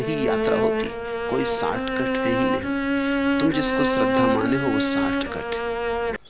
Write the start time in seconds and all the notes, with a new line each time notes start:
0.00 A3
0.86 A#3
1.73 C4
2.62 C#4
3.52 C4
4.39 C#4
5.25 A#3